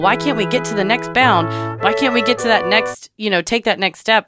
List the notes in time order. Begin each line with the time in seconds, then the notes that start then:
0.00 E3 E4 G#4 B4
1.19 A2 C#4 E4 A4
1.77 A3 A4 C#5 E5
2.36 B3 F#4 B4 D5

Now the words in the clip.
Why can't we get to the next bound? Why can't we get to that next, you know, take that next step?